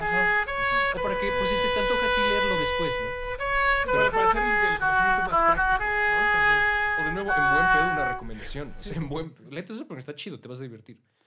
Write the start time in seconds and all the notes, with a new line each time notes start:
0.00 G#4
0.46 C#5
0.96 B4
3.38 C#5
3.86 B4
4.12 A4
4.34 G#4
4.79 F#4
5.30 E4
5.56 F#4
5.79 G#4
7.27 F#4